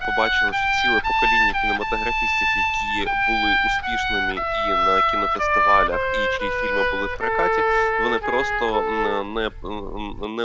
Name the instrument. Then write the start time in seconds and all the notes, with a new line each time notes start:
oboe
0.00 F#5
0.51 G5
1.03 A5
1.53 G5
1.80 A5
3.05 G5
3.82 F#5
4.35 E5
5.38 D5
5.90 C5
6.39 B4
7.20 A4
8.21 G#4
8.72 A4